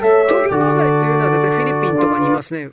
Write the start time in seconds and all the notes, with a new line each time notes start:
0.00 A3 A4 C#5 E5
0.27 G4
0.48 D3 F#4 A4 D5
1.92 D4 F4
2.17 B4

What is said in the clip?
東京農大というのは大体フィリピンとかにいますね。